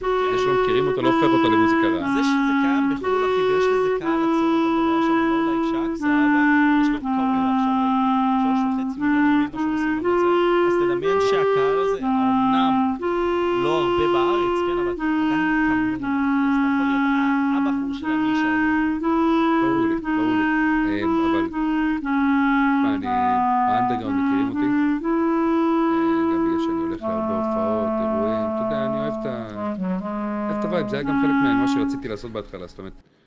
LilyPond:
\new Staff \with { instrumentName = "clarinet" } { \time 4/4 \tempo 4 = 60 fis'4 e'4 cis'4 fis'4 | e'2 d'4 c'4~ | c'4 d'8 dis'8 f'4 g'4 | c'4 f'2 dis'4 |
cis'2 dis'4 e'4 | dis'4 e'8 dis'8 cis'4 b4 | cis'8 d'8 e'2 a4~ | a4. gis16 fis16 gis4 cis'4 | }